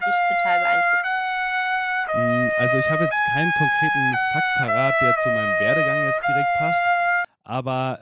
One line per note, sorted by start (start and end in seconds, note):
0.00 1.03 F5
1.03 2.07 F#5
2.07 3.10 D#5
3.10 4.13 G#5
4.13 4.65 F#5
4.66 5.16 E5
5.16 6.19 D#5
6.22 7.25 F5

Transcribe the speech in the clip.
dich total beeindruckt hat. Mm, also ich habe jetzt keinen konkreten Fakt parat, der zu meinem Werdegang jetzt direkt passt. Aber